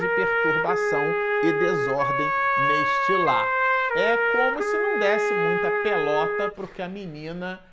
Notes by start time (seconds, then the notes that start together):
0.00 A#4
0.67 G#4
1.98 C#5
3.26 C5
3.90 A#4
4.59 G#4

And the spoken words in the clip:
de perturbação e desordem neste lar. É como se não desse muita pelota para o que a menina